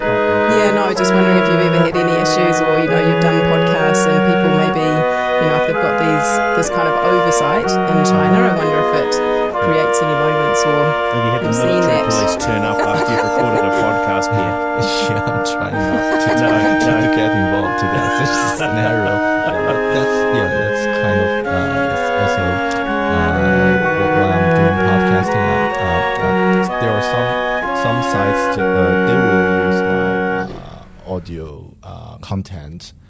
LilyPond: <<
  \new Staff \with { instrumentName = "clarinet" } { \time 4/4 \tempo 4 = 63 b'4 cis''4 dis''4 cis''4~ | cis''4 dis''4 f''4 d''4 | dis''2 d''2 | dis''4 f''2.~ |
f''8 g''2 gis''4 fis''8~ | fis''8 gis''2 f''4. | fis''4. gis''4 ais''4. | gis''2 fis''2 | }
  \new Staff \with { instrumentName = "clarinet" } { \time 4/4 gis'4 ais'4 b'2 | ais'4 b'2 ais'4~ | ais'4 gis'4 ais'2~ | ais'8 a'8 ais'2.~ |
ais'1~ | ais'8 gis'4 c''4 cis''4.~ | cis''8 b'4. ais'8 b'8 cis''8 ais'8 | dis''4 cis''8 b'8 ais'2 | }
  \new Staff \with { instrumentName = "trombone" } { \time 4/4 dis'4 e'4 fis'4 gis'4 | fis'2 gis'4 f'4 | fis'4 f'8 dis'8 f'2 | dis'4 d'2.~ |
d'8 dis'2 f'4 dis'8~ | dis'4. gis'2 cis'8~ | cis'4 fis'2.~ | fis'4 f'4 cis'2 | }
  \new Staff \with { instrumentName = "cello" } { \time 4/4 gis4 fis8 e8 dis4 e4 | fis4 b4 gis4 ais4 | fis4 b4 ais2 | c'4 ais2.~ |
ais8 dis'2 d'4 dis'8~ | dis'8 c'4 gis4 cis'8 b8 ais8 | gis8 fis8 dis8 e8 fis8 gis8 ais8 fis8 | b4 cis'4 fis2 | }
>>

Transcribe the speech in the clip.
Con- uh, Yeah, no, just wondering if you've ever had any issues, or you know, you've done podcasts and people maybe, you know, if they've got these this kind of oversight in China, I wonder if it creates any moments or Have you had the you've seen military police turn up after you've recorded a podcast, Bear? yeah, I'm trying not to, No, to, no. to get involved to that scenario. Yeah, but that's yeah, that's kind of uh, it's also uh, when I'm doing podcasting. Um, um, uh, there are some some sites ju- uh, they will use my uh, audio uh, content